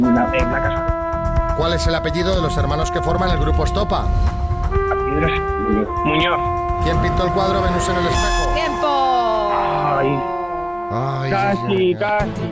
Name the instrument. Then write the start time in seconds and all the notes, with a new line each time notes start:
trombone
0.03 E4
2.36 F4
4.71 G4
5.86 F4